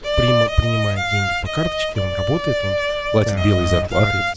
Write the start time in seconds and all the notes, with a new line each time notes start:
0.04 D5
0.48 D#5
0.96 F5
1.45 D#5
1.96 D5
3.37 D#5
3.90 F5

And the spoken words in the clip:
прим, принимает деньги по карточке, он работает, он платит а, белые зарплаты, платит